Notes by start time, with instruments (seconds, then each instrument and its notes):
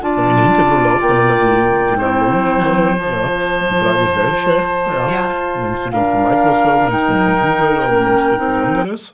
0.00 bassoon D4, clarinet F4, oboe D5, flute A5
1.01 bassoon A#3, flute G5
1.97 bassoon C4, clarinet E4, oboe C5
2.95 bassoon F3, clarinet F4, flute A5
4.95 bassoon F4
5.90 bassoon D4, oboe A#4, flute F5
6.86 clarinet D#4, bassoon D#4, flute G5
7.88 bassoon A#3, clarinet C#4
8.36 bassoon C4, clarinet D#4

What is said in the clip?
Genau, Im Hintergrund laufen immer die, die Large Language Models. Mhm. Ja. Die mhm. Frage ist, welche. Ja. ja. Nimmst du dann von Microsoft, nimmst du dann mhm. von Google oder nimmst du etwas anderes?